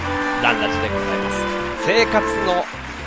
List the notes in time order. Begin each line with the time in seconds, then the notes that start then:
0.00 B3 D4 D5 G5
0.44 A3 C5
0.86 G3 G4 B4 D5
1.33 F4
1.74 A3 E4 A4 C5